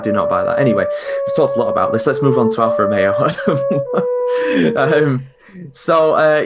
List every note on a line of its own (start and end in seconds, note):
0.00 1.03 D5
1.03 2.05 C#5
2.06 2.57 A4
2.57 3.34 D5
3.34 3.85 C#5
3.85 4.62 B4
4.62 5.13 A#4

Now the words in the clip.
do not buy that. Anyway, we've talked a lot about this. Let's move on to Alfa Romeo. um, so uh,